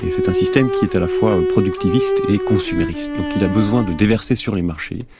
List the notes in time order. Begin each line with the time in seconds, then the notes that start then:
0.00 F#4
0.58 G4
0.87 F#4
1.75 G4
2.34 F#4
2.64 E4
2.92 D4